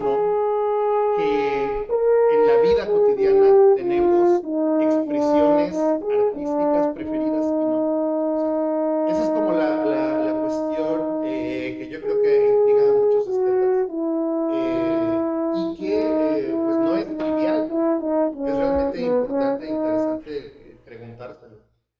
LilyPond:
\new Staff \with { instrumentName = "horn" } { \time 4/4 \tempo 4 = 95 gis'2. ais'4~ | ais'8 gis'8 g'4 f'4 dis'4 | d'4 dis'8 gis'8 d'4 dis'4~ | dis'1~ |
dis'2. gis'4~ | gis'4 fis'4 e'2~ | e'4 dis'4 e'4 dis'4 | e'8 dis'8 cis'4 b8 cis'8 dis'4 | }